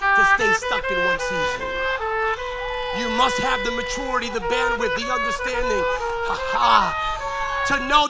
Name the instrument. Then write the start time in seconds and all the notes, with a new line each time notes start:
oboe
0.01 G4
0.38 A4
0.61 B4
0.82 C5
1.18 B4
1.59 C5
1.99 A4
2.37 B4
4.41 A#4
4.78 B4
5.00 C#5
5.39 B4
5.52 A#4
5.60 B4
5.99 A#4
6.37 C5
6.61 C#5
6.79 D#5
7.19 C#5